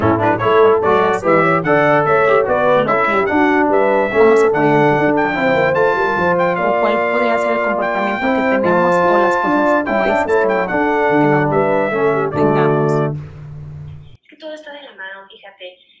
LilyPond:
<<
  \new Staff \with { instrumentName = "trumpet" } { \time 4/4 \tempo 4 = 146 a'8 b'8 cis''4 d''4 e''4 | fis''4 e''4 d''4 e''4 | fis''4 e''2 fis''4~ | fis''8 g''4. a''4. g''8 |
f''2. g''4~ | g''4 a''2. | g''4 a''8 g''8 fis''2 | e''2 d''2 | }
  \new Staff \with { instrumentName = "horn" } { \time 4/4 e'4 a'2 b'8 cis''8 | d''4 cis''4 b'4 a'8 g'8 | fis'4 b'4 a'2~ | a'4 c''4. ais'8 c''4 |
d''1 | c''2. d''4 | e''4 cis''4 a'2 | b'4 a'8 g'8 fis'2 | }
  \new Staff \with { instrumentName = "trombone" } { \time 4/4 cis'8 d'8 e'4 fis'4 g'4 | a'4. g'8 fis'4 e'4 | d'2 cis'4 d'4~ | d'4 e'4 f'2~ |
f'1 | e'4 f'2. | e'8 d'8 e'4 d'2~ | d'4 cis'4 a2 | }
  \new Staff \with { instrumentName = "tuba" } { \time 4/4 a,4 a4 fis4 e4 | d4 a4 b4 cis'4 | d'4 g4 a4 d4 | d'4 c'8 ais8 a8 g8 f4 |
ais1 | c'4 f4 f'4 d'4 | cis'4 a4 d'4 d4 | g4 a4 d2 | }
>>